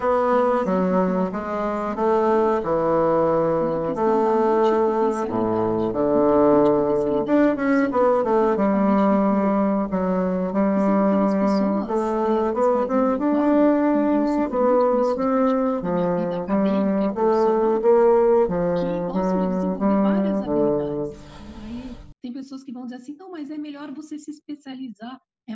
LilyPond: \new Staff \with { instrumentName = "bassoon" } { \time 4/4 \tempo 4 = 91 b4 fis4 gis4 a4 | e2 a2 | a,4 d2 d'8 cis'8 | b8 a8 g2 fis4 |
g2 a4 b8 c'8 | d'2 b4 c'4 | f4 g4 a4 ais4 | f4 fis4 g4 d4 | }